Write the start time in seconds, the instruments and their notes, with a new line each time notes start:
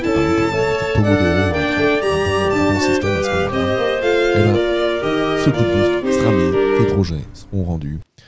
0.00 tuba C#4, viola E4, clarinet A4, violin A5
0.52 tuba A3, viola A4, clarinet C#5
1.01 tuba D4, clarinet D5, violin F#5
1.50 tuba A#3, viola D4, violin G5
1.77 tuba A3
2.01 tuba G3, viola G4, violin A#5
2.49 tuba D4, violin A5
2.75 viola F#4, clarinet C5
3.01 tuba G3, viola G4, clarinet B4, violin G5
3.23 violin F5
3.50 tuba C4, clarinet C5, violin D#5
3.77 tuba A#3
4.01 tuba A3, viola F4, violin F5
4.51 tuba A#3, clarinet A#4, violin D5
5.01 tuba D#3, viola G4, violin D#5
5.51 tuba A#3, viola F4, violin D5
6.01 tuba C4, viola D#4, clarinet G4, violin C5
6.51 tuba G3, viola D4, violin A#4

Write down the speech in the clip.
que par exemple la méthode Pomodoro va être un, bon, un bon système à ce moment-là, eh ben, ce coup de boost sera mis, tes projets seront rendus,